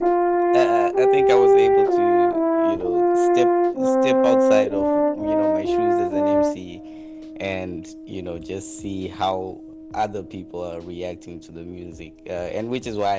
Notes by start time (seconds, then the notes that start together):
0.00 F4
0.93 G4
1.87 F4
2.31 E4
2.83 F4
3.74 C4
4.70 D4
5.16 D#4
5.63 F4
6.10 D4
6.57 D#4